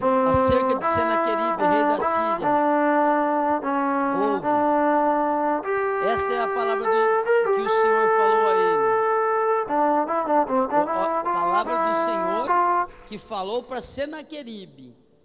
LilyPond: \new Staff \with { instrumentName = "trombone" } { \time 4/4 \tempo 4 = 149 c'2 e'2 | d'4 e'4 d'2~ | d'4 cis'2 d'4~ | d'2 g'2~ |
g'4 a'4 ais'8 g'8 a'4~ | a'1 | d'4 e'8 d'8 c'8 d'8 e'4 | f'4 e'2 f'4 | }